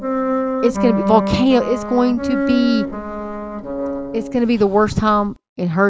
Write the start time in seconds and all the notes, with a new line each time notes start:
0.00 C4
0.73 G3
1.48 G#3
2.15 C#4
2.90 G#3
3.62 C#3